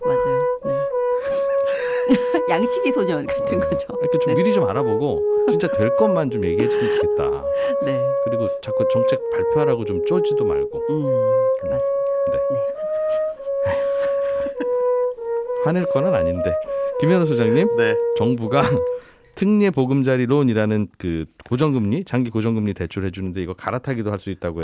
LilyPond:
\new Staff \with { instrumentName = "horn" } { \time 4/4 \tempo 4 = 101 b'4 cis''8 b'8 cis''4 b'4~ | b'4. cis''4 b'4. | a'8 gis'4 cis''4 gis'4.~ | gis'8 cis''2 c''4 ais'8~ |
ais'8 gis'4. ais'8 c''4 cis''8~ | cis''4. dis''4 cis''4.~ | cis''8 b'4 ais'8 b'8 cis''4 dis''8 | cis''8 b'8 ais'2 b'4 | }